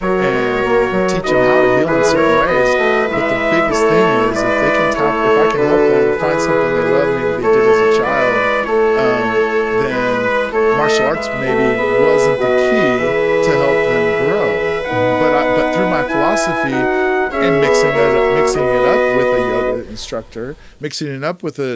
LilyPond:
<<
  \new Staff \with { instrumentName = "trumpet" } { \time 4/4 \tempo 4 = 97 cis''2 dis''4 b'8 cis''8 | dis''4 e''4 cis''4 d''4 | cis''4 b'2. | cis''4 d''4 cis''2 |
b'4 cis''8 dis''8 e''2 | dis''4 e''2. | fis''2 gis''4 fis''4 | e''2 dis''2 | }
  \new Staff \with { instrumentName = "viola" } { \time 4/4 ais'2 fis'4 gis'8 ais'8 | b'2 a'4 b'4 | a'2 gis'2 | a'4 b'4 a'2 |
b'4 a'4 b'2~ | b'1~ | b'1 | cis''2 b'2 | }
  \new Staff \with { instrumentName = "horn" } { \time 4/4 fis'2 dis'4 e'4 | fis'4 e'2.~ | e'4 fis'4 e'2~ | e'1~ |
e'2~ e'8 fis'8 gis'4 | fis'4 gis'2. | dis'2 e'4 fis'4 | gis'4 fis'2. | }
  \new Staff \with { instrumentName = "bassoon" } { \time 4/4 fis8 gis8 ais8 fis8 b4 e4 | b8 a8 gis4 a4 gis4 | a4 d4 e2 | a4 gis4 a2 |
gis4 a4 gis8 a8 b4 | b,4 e2. | b2 e'4 dis'4 | cis'8 b8 ais4 b2 | }
>>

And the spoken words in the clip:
and teach them how to heal in certain ways but the biggest thing is if they can tap if i can help them find something they love maybe they did as a child um, then martial arts maybe wasn't the key to help them grow. But I, but through my philosophy and mixing it mixing it up with a yoga instructor, mixing it up with a